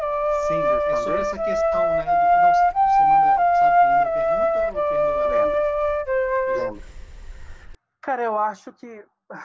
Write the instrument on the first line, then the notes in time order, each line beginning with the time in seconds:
flute
0.00 D5
1.36 E5
2.04 F5
2.73 G5
3.37 F5
4.04 E5
4.73 D5
6.06 C5